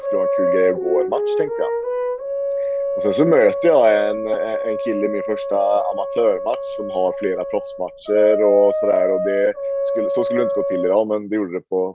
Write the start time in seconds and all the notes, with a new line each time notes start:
0.00 C#5
0.73 F#4
1.10 G#4
1.47 A#4
1.83 B4
2.18 C#5
8.05 D#5
9.53 C#5